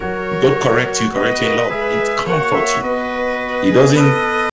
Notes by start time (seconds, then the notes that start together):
0.00 F#3 F#4 A#4 C#5
1.13 B3 B4 D#5
1.42 A#3
1.68 G#3 G#4 E5
2.25 A#3 F#4 C#5 F#5
2.54 E5
2.81 B3 B4 D#5
3.68 G#4
3.95 A4 B4 D#5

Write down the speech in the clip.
you. God correct you, correct you in love. It comforts you. It doesn't